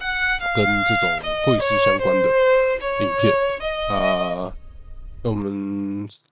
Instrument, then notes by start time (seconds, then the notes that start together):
violin
0.00 F#5
0.40 F5
1.23 D#5
1.60 C#5
1.99 C5
2.80 C#5
3.60 D#5